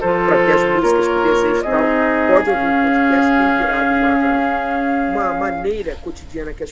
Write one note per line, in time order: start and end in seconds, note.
0.00 0.82 F3
0.00 1.65 F4
0.00 0.81 A4
0.00 0.82 C5
0.82 1.63 A#3
0.82 1.63 A#4
0.82 1.61 C#5
1.61 2.44 C4
1.61 2.45 D#4
1.61 5.69 G#4
1.61 2.42 D#5
2.44 5.68 C#4
2.44 5.69 C#4
2.44 5.70 F5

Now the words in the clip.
para ter as músicas que desejam e tal. Pode ouvir um podcast, tem virado uma, uma maneira cotidiana que as